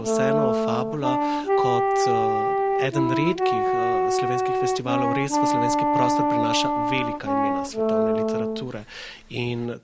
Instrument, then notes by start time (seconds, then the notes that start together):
saxophone
0.00 A3
0.98 D4
1.44 G4
2.89 E4
3.35 F#4
4.82 C#4
5.28 D4
7.20 C#4
7.70 A3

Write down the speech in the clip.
vseeno fabula kot uh, eden redkih uh, slovenskih slovenskih festivalov res v slovenski prostor prinaša velika imena svetovne literature in